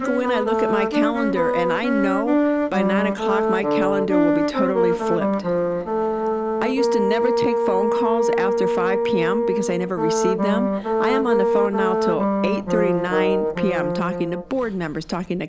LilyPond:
\new Staff \with { instrumentName = "bassoon" } { \time 4/4 \tempo 4 = 133 cis'8 b8 a4 d'8 cis'8 b4 | cis'4 d'4 g4 a4 | d4 d'4 c'8 ais8 a8 g8 | f4 a2 ais4~ |
ais1~ | ais2 a4 g4 | a4 ais4 a4 g4 | f4 dis4 f2 | }